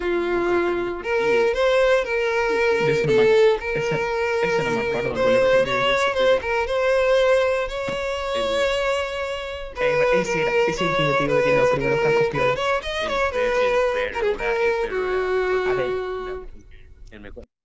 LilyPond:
\new Staff \with { instrumentName = "violin" } { \time 4/4 \tempo 4 = 117 f'2 ais'4 c''4 | ais'2 a'4 ais'4~ | ais'2 c''4 cis''4 | c''8 ais'8 c''2 cis''4~ |
cis''2. b'4 | ais'4 cis''4 b'4 ais'4 | b'8 cis''8 dis''8 cis''8 b'4. ais'16 gis'16 | ais'4 fis'2. | }